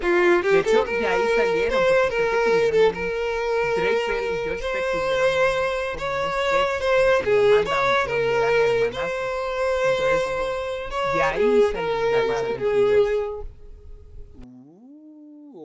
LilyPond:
\new Staff \with { instrumentName = "violin" } { \time 4/4 \tempo 4 = 143 f'4 g'8 a'8 ais'2 | c''4 ais'4. a'8 ais'4~ | ais'2. c''4~ | c''2~ c''16 cis''4.~ cis''16~ |
cis''16 c''4 gis'4 cis''4 ais'8.~ | ais'4~ ais'16 c''2~ c''8.~ | c''2 cis''4 gis'4 | ais'2 gis'2 | }